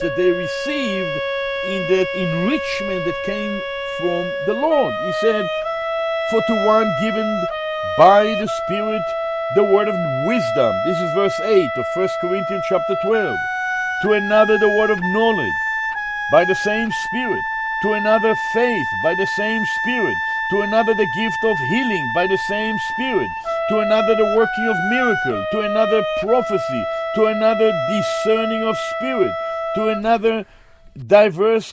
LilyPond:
\new Staff \with { instrumentName = "clarinet" } { \time 4/4 \tempo 4 = 64 cis''1~ | cis''4 dis''4 e''2 | dis''4 e''2.~ | e''2 fis''4 gis''4 |
a''4 gis''4 a''2~ | a''1~ | a''4 e''4 fis''4 dis''4 | e''1 | }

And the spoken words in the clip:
that they received in that enrichment that came from the Lord. He said, For to one given by the Spirit the word of wisdom. This is verse 8 of 1 Corinthians chapter 12. To another the word of knowledge by the same Spirit. To another faith by the same Spirit. To another the gift of healing by the same Spirit. To another the working of miracle. To another prophecy. To another discerning of spirit. To another diverse